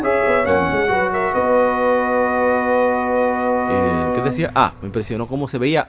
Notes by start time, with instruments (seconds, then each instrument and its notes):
0.00 tuba C#4, trombone G#4, horn C#5, trumpet E5
0.26 tuba B3
0.44 tuba A#3, trombone C#4, trumpet F#5
0.71 tuba G#3
0.87 tuba F#3, trombone F#4, horn B4
1.12 horn A#4, trumpet E5
1.33 tuba B3, horn B4, trumpet D#5